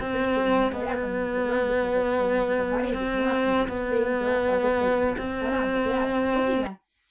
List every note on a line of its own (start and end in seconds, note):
0.00 0.72 C4
0.72 2.93 B3
2.93 3.67 C4
3.68 5.16 B3
5.17 6.65 C4